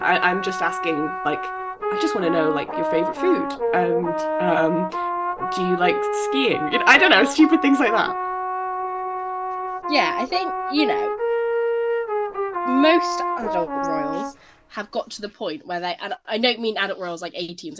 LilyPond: \new Staff \with { instrumentName = "trombone" } { \time 4/4 \tempo 4 = 134 fis'1 | gis'4 cis'4 dis'4 cis'4 | ais4 dis'2 f'4 | fis'4 gis'4. fis'8 f'8 dis'8 |
cis'8 fis'4 f'8 fis'2~ | fis'2 f'4 fis'4 | gis'4 ais'2 gis'8 g'8 | f'2 dis'8 cis'4. | }